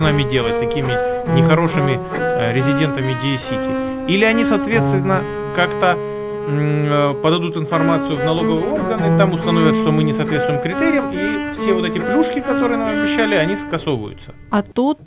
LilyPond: \new Staff \with { instrumentName = "double bass" } { \time 4/4 \tempo 4 = 140 gis4 ais4 b4 e4 | fis4 b4 cis'4 dis'4 | c'2 cis'4 cis4 | gis1~ |
gis2 cis'4 b8 a8 | gis8 fis8 e4 a2 | b4 cis'4 d'4 a4 | b4 cis'4 d'2 | }